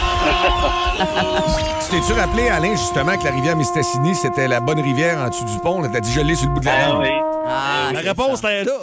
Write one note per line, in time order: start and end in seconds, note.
0.00 0.95 F4
0.97 1.88 D#4
1.88 6.64 F4
6.69 7.62 D#4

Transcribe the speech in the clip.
Tu t'es-tu rappelé, Alain, justement, que la rivière Mistassini, c'était la bonne rivière en dessous du pont? T'as dit, je l'ai sur le bout de la Ah langue. oui. Ah, La c'est réponse était là.